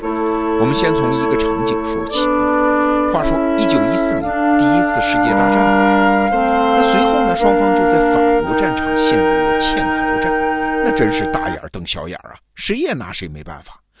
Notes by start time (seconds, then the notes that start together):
0.00 A3 E4 A4 C#5
2.09 B3 D4 D5
3.15 C#4 E4 E5
4.20 D4 F5
5.26 G3 A#4
6.30 A3 C4 C5
7.38 A#3 D4 A#4
8.42 D#3 D#4 G5